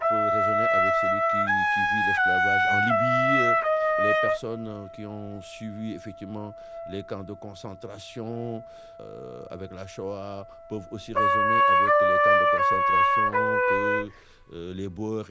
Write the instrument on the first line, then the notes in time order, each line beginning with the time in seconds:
trumpet
0.00 E5
1.46 G#5
2.17 F#5
2.89 E5
3.63 D#5
4.36 E5
11.15 C#5
11.87 D5
12.58 C#5
13.33 B4